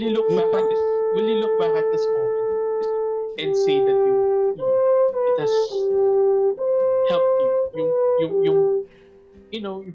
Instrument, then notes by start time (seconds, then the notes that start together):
horn
0.00 A4
3.41 G4
4.58 C5
5.13 B4
5.39 A4
5.70 G4
6.57 C5
7.73 B4
8.29 G4